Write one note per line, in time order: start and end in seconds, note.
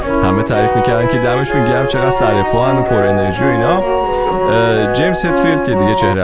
0.00 0.47 C#4
0.00 0.50 E4
0.00 0.46 A#4
0.00 0.48 C#5
0.46 0.97 D#4
0.46 0.97 F#4
0.46 1.41 B4
0.46 0.96 F#5
0.97 1.44 E4
0.97 1.22 E4
0.97 1.92 G#5
1.23 1.45 F#4
1.44 1.91 F4
1.44 1.93 G#4
1.44 2.39 C#5
1.92 3.35 F#4
1.92 2.15 F#4
1.92 2.86 A#5
2.15 2.39 F4
2.39 2.61 D#4
2.39 3.34 D#5
2.61 2.85 C#4
2.87 3.34 B3
2.87 3.78 G#5
3.35 3.59 C#4
3.35 3.81 F4
3.35 4.05 C#5
3.59 3.80 B3
3.78 4.02 A#3
3.78 5.21 F#4
3.78 4.72 A#5
4.02 4.26 G#3
4.02 4.29 B4
4.29 4.76 F#3
4.29 4.52 C#5
4.53 4.74 A#4
4.74 5.23 B3
4.74 5.21 D#5
4.74 5.70 G#5
5.21 5.72 C#4
5.21 5.69 F4
5.21 6.14 C#5
5.70 6.14 F#3
5.70 5.93 F#4
5.70 6.14 A#5
5.95 6.14 F4